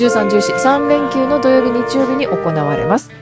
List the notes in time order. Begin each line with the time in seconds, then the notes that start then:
0.00 A3 F4 C5 F5
0.75 A#3 A#4 D5
1.50 A3
2.24 G3 G4 D#5
2.62 A#3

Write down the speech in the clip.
13、14、3連休の土曜日、日曜日に行われます。